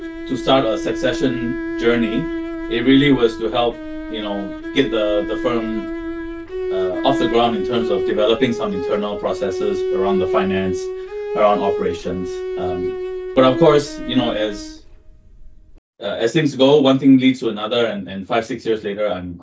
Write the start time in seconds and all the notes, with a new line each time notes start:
0.00 E4
3.70 D#4
4.62 E4
6.48 F#4
6.92 E4
7.37 F#4
8.32 G#4
9.25 F#4
11.06 G#4
12.03 F#4
13.37 E4
13.84 D#4